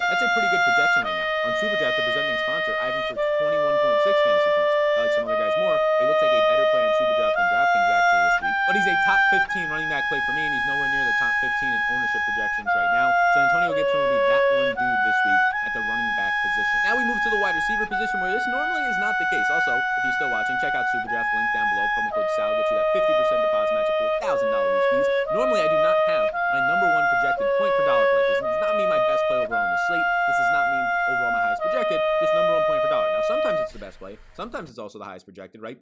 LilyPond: \new Staff \with { instrumentName = "clarinet" } { \time 4/4 \tempo 4 = 57 f''4 dis''2 d''4~ | d''4 dis''2 f''4 | g''4 gis''2. | f''4 cis''4 fis''8. gis''4~ gis''16~ |
gis''4 fis''2. | gis''4 dis''2 cis''4 | dis''4 f''4 cis''4 dis''4 | f''2 dis''2 | }